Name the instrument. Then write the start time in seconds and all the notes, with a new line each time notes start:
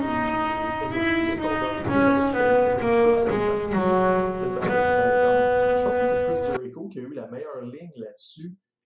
double bass
0.00 D#4
0.91 E4
1.38 D#4
1.88 C#4
2.33 B3
2.80 A#3
3.29 G#3
3.72 F#3
4.67 B3